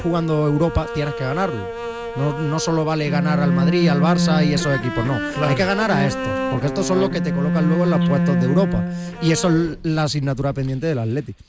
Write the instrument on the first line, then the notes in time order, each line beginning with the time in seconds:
cello
0.00 A#3
3.05 F3
4.59 F4
4.83 E4
5.08 D4
5.33 C4
5.59 A#3
5.85 G3
6.09 C4
6.60 C3
7.09 F3
9.13 A#3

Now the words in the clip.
jugando Europa, tienes que ganarlo. No, no solo vale ganar al Madrid, al Barça y esos equipos, no. Claro. Hay que ganar a estos, porque estos son los que te colocan luego en los puestos de Europa. Y eso es la asignatura pendiente del Athletic.